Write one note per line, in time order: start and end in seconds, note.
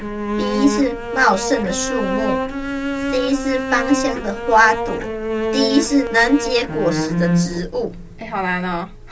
0.00 0.83 G#3
0.83 1.66 A#3
1.67 2.49 C4
2.49 3.32 C#4
3.32 4.15 C4
4.17 5.00 A#3
5.02 5.85 A3
5.85 6.68 A#3
6.68 7.09 D#3
7.11 7.52 F3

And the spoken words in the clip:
，B 是茂盛的树木，C 是芳香的花朵，D 是能结果实的植物。哎，好难哦。